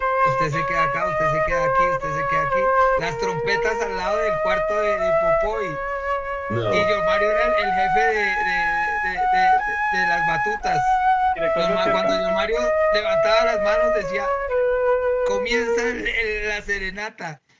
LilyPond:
\new Staff \with { instrumentName = "flute" } { \time 4/4 \tempo 4 = 120 c''4 cis''4 dis''4 c''4 | cis''4 c''4 ais'2 | dis''2 e''4 cis''4~ | cis''4~ cis''16 dis''2 fis''8.~ |
fis''16 gis''2 fis''4 gis''8.~ | gis''4~ gis''16 fis''4. e''4~ e''16~ | e''4 dis''4 e''4 dis''4 | cis''4 b'2 ais'4 | }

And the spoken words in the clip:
usted se queda acá, usted se queda aquí, usted se queda aquí. Las trompetas al lado del cuarto de, de Popoy. Y yo, Mario era el, jefe de, las batutas. cuando yo Mario levantaba las manos decía, comienza la serenata.